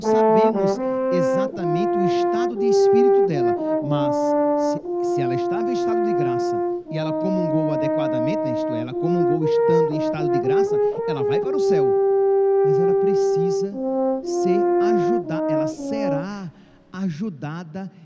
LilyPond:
\new Staff \with { instrumentName = "horn" } { \time 4/4 \tempo 4 = 118 a4 g8 c'4. f'4~ | f'4 g'4. f'8 dis'8 d'8~ | d'4. f'2~ f'8~ | f'4. dis'2~ dis'8~ |
dis'4. f'4 ais'4 dis'8 | f'8 g'8 gis'8 ais'8 gis'8 g'4.~ | g'2. c'4 | f'2 dis'4 cis'4 | }